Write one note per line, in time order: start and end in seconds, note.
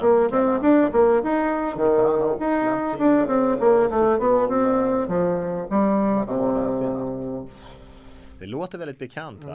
0.00 0.30 A#3
0.30 0.60 C4
0.61 0.90 D4
0.92 1.22 A#3
1.23 1.76 D#4
1.76 2.35 D#3
2.39 2.98 D#4
2.98 3.27 D4
3.27 3.56 C4
3.60 3.89 A#3
3.89 4.18 A3
4.18 4.48 B3
4.48 5.07 C4
5.08 5.67 F3
5.70 6.26 G3
6.26 7.45 C3